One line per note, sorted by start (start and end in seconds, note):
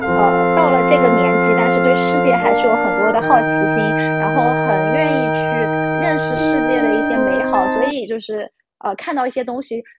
0.00 2.39 C4
0.00 2.37 A4
0.00 3.16 F5
0.06 2.40 F3
2.39 3.18 A#3
2.39 3.18 D4
2.39 7.13 A#4
3.18 6.34 D#3
3.18 7.91 D#4
3.18 7.53 G5
6.36 6.74 D#4
6.74 7.12 D4
7.12 7.91 C4
7.12 7.91 C5
7.53 7.91 A5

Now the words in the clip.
呃，到了这个年纪，但是对世界还是有很多的好奇心，然后很愿意去认识世界的一些美好，所以就是呃，看到一些东西。